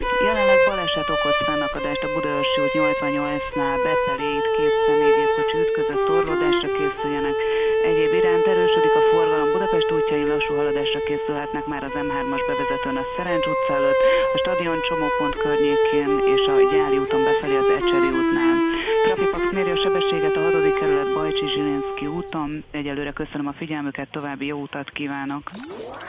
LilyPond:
\new Staff \with { instrumentName = "violin" } { \time 4/4 \tempo 4 = 86 b'8 c''8 d''4. c''4.~ | c''4 b'4 a'2~ | a'8 g'8 f'8 g'8 a'2~ | a'1~ |
a'4 b'2 c''4~ | c''4 b'4 a'4 g'4~ | g'8 a'8 g'8 f'8 e'4 a'8 g'16 f'16 | g'1 | }